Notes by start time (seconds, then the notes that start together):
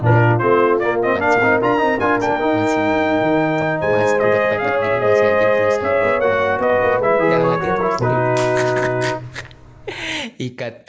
0.00 A#2 D4 F4 A#4
0.38 A3 C4 C5
0.79 A#3 D5
1.02 C4 D#5
1.19 D4 A#4 F5
1.40 C4 D#4
1.62 D4 F4 A#5
1.78 C4 D#4
1.99 D4 F4 G#5
2.20 A#3 D4 G5
2.40 D#4
3.21 D#3
3.79 G#3 C5 G#5
4.19 G#4 D#5
4.58 C#4 C#5 F5
4.81 E5
5.00 G#3 C5 D#5
5.79 C#4 C#5 E5
6.03 B3
6.19 A#3 F#4 F#5
6.58 B3 B4 D#5
6.82 A#3
6.98 G#3 E4 E5
7.17 E3 G#4
7.41 C#5
7.59 F#3 F#4 A#4
7.81 E4
7.98 B2 D#4 F#4 B4